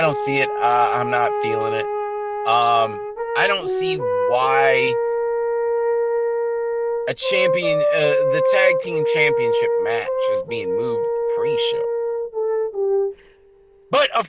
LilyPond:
\new Staff \with { instrumentName = "horn" } { \time 4/4 \tempo 4 = 146 gis'1~ | gis'2.~ gis'8. ais'16~ | ais'8. fis'4 b'4 ais'4~ ais'16~ | ais'1~ |
ais'4. c''4 d''4 c''8~ | c''4. ais'2~ ais'8~ | ais'8 c''4 ais'2~ ais'8~ | ais'2 a'4 g'4 | }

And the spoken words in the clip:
don't see it. Uh, I'm not feeling it. Um, I don't see why a champion, uh, the tag team championship match is being moved to the pre-show. But of